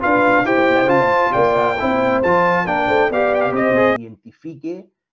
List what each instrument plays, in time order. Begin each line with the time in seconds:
0.00 tuba D4, trombone F4, horn B4, trumpet F5
0.44 tuba E4, trombone G4, horn C5, trumpet G5
0.87 trombone F4, tuba F4, trumpet A5
1.31 tuba A#3, horn D5, trumpet G5
1.79 tuba C4, trombone E4, horn C5
2.22 tuba F3, trombone F4, trumpet A5
2.64 tuba A#3, trombone D4, horn A#4, trumpet G5
2.86 tuba A3, horn C5
3.09 tuba B3, trombone G4, horn D5, trumpet F5
3.34 trumpet G5
3.40 trumpet F5
3.52 tuba C4, horn C5, trumpet D#5
3.75 trombone G#4